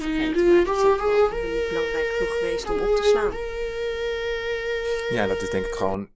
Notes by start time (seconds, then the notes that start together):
0.00 D#4
0.34 F4
0.66 G4
0.99 G#4
1.31 A#4
2.65 G#4
3.32 A#4